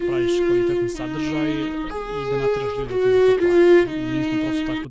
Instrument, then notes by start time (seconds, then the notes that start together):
viola
0.00 F4
0.95 D#4
1.90 G#4
2.89 F#4
3.39 F4
3.87 D#4